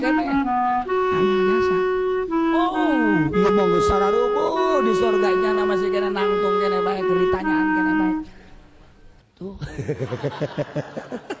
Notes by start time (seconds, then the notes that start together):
0.00 D#4
0.23 C#4
0.43 B3
0.85 F#4
2.27 E4
2.70 D#4
3.30 G#4
4.53 F#4
6.15 G#4
6.97 F#4
7.40 D#4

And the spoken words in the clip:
kene angel jasa. Oh iya gus sararubu di sorganya nama si kene nangtung kene baik keritanyaan kene baik. Tuh.